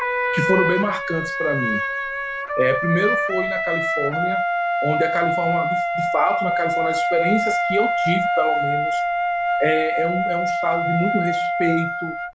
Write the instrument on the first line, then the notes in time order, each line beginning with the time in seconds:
trumpet
0.00 B4
0.82 C#5
2.48 D5
3.29 E5
4.12 F5